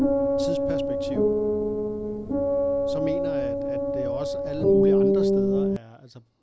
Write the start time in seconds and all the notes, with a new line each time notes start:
0.00 C#4
1.14 G#3
2.29 C#4
4.62 G3